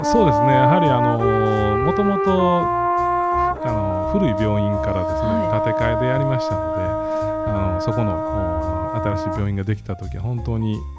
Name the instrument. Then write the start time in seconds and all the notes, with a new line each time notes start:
trombone
0.00 D4
1.19 G4
2.37 F4
3.55 D#4